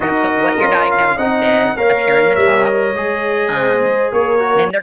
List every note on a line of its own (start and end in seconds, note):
0.00 0.57 D#4
0.00 0.57 F#4
0.00 1.15 A#4
0.00 0.88 D#5
0.59 1.16 C#4
0.59 1.18 F4
0.89 1.18 F5
1.15 1.75 C4
1.15 1.76 D#4
1.15 1.74 D#5
1.15 1.76 F#5
1.76 2.34 A#3
1.76 2.94 A#4
1.76 3.53 C#5
1.76 2.35 F5
2.35 2.94 G3
2.35 2.64 E5
2.64 4.11 D#5
2.94 4.11 G#3
2.94 4.39 G#4
3.54 4.12 C5
4.12 4.70 A#3
4.12 4.70 A#4
4.12 4.70 C#5
4.39 4.68 F#4